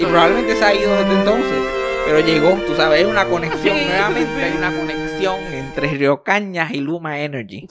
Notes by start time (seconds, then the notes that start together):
0.00 C4 E4 G4 C5
0.20 B3
0.44 A3 A4
0.64 C5
0.82 G3 G4 D5
1.04 B4
1.25 C4 C5 E5
1.69 A#3
2.10 A3 F4 F5
2.54 A#3 A#4 D5
2.98 A#2
3.41 D#3 D#4 G5
5.74 C5